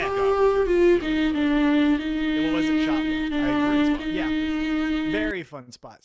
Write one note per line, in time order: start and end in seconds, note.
0.00 0.66 G4
0.66 0.99 F4
1.01 1.34 D#4
1.34 1.99 D4
1.99 3.31 D#4
3.31 3.97 D4
3.99 5.31 D#4